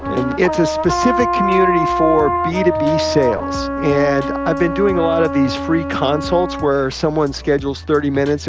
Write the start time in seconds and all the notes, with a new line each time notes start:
0.00 C#4
0.46 D#4
0.87 F4
2.52 D#4
3.38 C#4